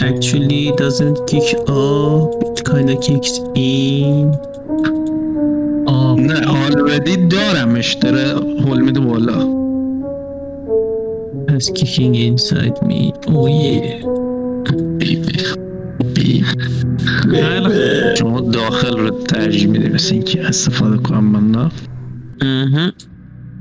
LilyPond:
\new Staff \with { instrumentName = "tuba" } { \time 4/4 \tempo 4 = 90 b,4 b4 ais8 gis8 ais4 | b2 cis'4 dis'4 | d'4 dis'4 b4 cis'4 | d'4 dis'4 c'4 cis'4 |
a4 cis8 fis8 gis4 cis'4 | ais4 b4 e4 fis4 | b,2 ais8 gis8 ais8 fis8 | b4 e4 fis4 b,4 | }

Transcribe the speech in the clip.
actually doesn't kick off. It kind of kicks in. آب نه آلردی دارمش داره هول میده بالا Has kicking inside me. Oh yeah. Baby. Baby. Baby. شما داخل رو ترجیح میدی مثل اینکه استفاده کنم من نه Mhm.